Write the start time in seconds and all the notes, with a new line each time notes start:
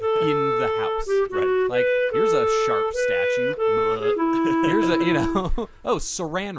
0.00 A4
1.06 G4
1.29 F#4
1.70 B4
2.11 A4
2.93 B4
3.56 A4
4.00 G#4
4.16 E4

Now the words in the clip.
in the house. Right. Like, here's a sharp statue. Blah. Here's a, you know, oh, saran